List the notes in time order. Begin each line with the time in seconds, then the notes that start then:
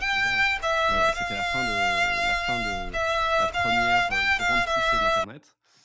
0.00 G5
0.62 E5
1.14 F5
2.93 E5
3.53 F5
4.10 G5
4.39 F5
4.66 E5